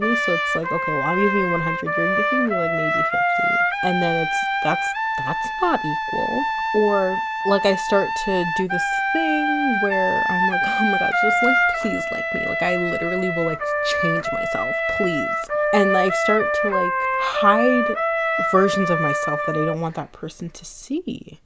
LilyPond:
\new Staff \with { instrumentName = "trumpet" } { \time 4/4 \tempo 4 = 97 d''4 c''2 d''4 | e''4 f''4 g''2 | a''1~ | a''2 g''2 |
a''4 g''4 f''4 e''4~ | e''2 d''4 e''4~ | e''4 d''4 e''8 d''8 c''4 | d''4 e''4 d''2 | }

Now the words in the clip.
me. So it's like, okay, well, I'm giving you 100, you're giving me like maybe 50. And then it's, that's, that's not equal. Or like I start to do this thing where I'm like, oh my gosh, just like please like me. Like I literally will like change myself, please. And I start to like hide versions of myself that I don't want that person to see.